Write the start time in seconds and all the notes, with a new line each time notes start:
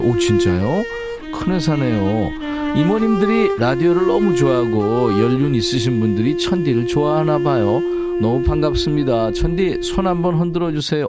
0.00 F4
0.59 A#4
1.21 D#4
2.40 D4
2.98 G4
3.59 F4
4.80 G4
5.39 F4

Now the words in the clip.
오 진짜요? 큰 회사네요. 이모님들이 라디오를 너무 좋아하고 연륜 있으신 분들이 천디를 좋아하나 봐요. 너무 반갑습니다. 천디 손 한번 흔들어 주세요.